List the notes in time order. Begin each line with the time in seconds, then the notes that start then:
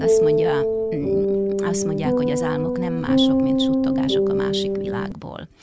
0.00 A3
1.03 G3
2.03 B3
3.07 C4
4.08 G3